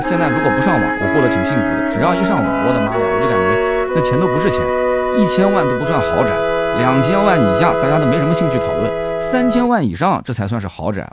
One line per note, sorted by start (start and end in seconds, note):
0.00 0.98 C4
0.00 0.97 D#4
0.00 1.92 G#4
0.00 0.98 G#5
0.98 1.95 C#4
0.98 1.45 E4
0.98 3.90 E5
1.45 1.93 D#4
1.92 2.42 F#3
1.92 2.89 C#4
1.92 2.40 A#4
2.42 2.91 G#3
2.42 2.90 B4
2.89 3.86 A#3
2.89 5.79 F#4
2.89 3.87 C#5
3.86 5.79 B3
3.86 9.68 B4
3.86 5.78 D#5
5.78 9.66 E3
5.78 9.68 G#4
5.78 9.65 E5